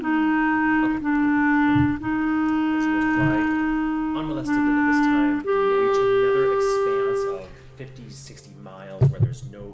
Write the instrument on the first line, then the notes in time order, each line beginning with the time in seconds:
clarinet
0.00 D#4
1.00 D4
1.99 D#4
4.44 D4
5.43 G4